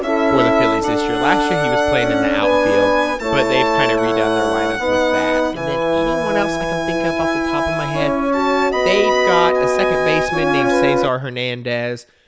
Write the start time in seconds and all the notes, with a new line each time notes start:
0.00 C#4 E4 A4 E5
0.81 D4 F#5
2.00 C#4
2.39 B3 B4 G#5
3.19 A3 E4 C#5 A5
3.97 F#5
4.78 B3 D#4 B4
5.53 E3 E4 G#5
7.15 E4
7.92 C#4 C#5
8.33 F#4 A5
8.70 B3 D#5 B5
9.54 G#5
10.30 C#4 F4 C#5
10.69 B4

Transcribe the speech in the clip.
for the Phillies this year. Last year, he was playing in the outfield, but they've kind of redone their lineup with that. And then anyone else I can think of off the top of my head, They've got a second baseman named Cesar Hernandez,